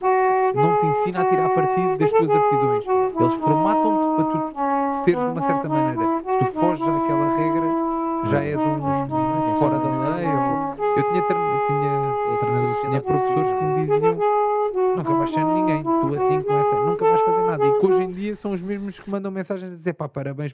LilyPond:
\new Staff \with { instrumentName = "saxophone" } { \time 4/4 \tempo 4 = 106 fis'4 gis'4 fis'4. gis'16 a'16 | gis'4 fis'8 e'8 dis'2 | cis'4 b8 cis'8 dis'8 e'8 fis'8 dis'8 | e'2. dis'8 cis'8 |
dis'2 cis'4 gis'4~ | gis'2. fis'4~ | fis'8 gis'16 a'16 gis'4 fis'8 e'8 dis'4 | e'8 fis'8 gis'4 a'4 gis'8 fis'8 | }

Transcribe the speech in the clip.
que não te ensina a tirar partido das tuas aptidões. Yeah. Eles formatam-te para tu seres de uma certa maneira. Se tu foges àquela regra, Não já é és um Mas- mas, mano, fora da lei. é ou... aquilo- Eu tinha, trein- tinha É treinadores, tinha professores precisa, que me diziam nunca vais ser ninguém, tu assim com essa, nunca vais fazer nada. E que hoje em dia são os mesmos que mandam mensagens a dizer pá, parabéns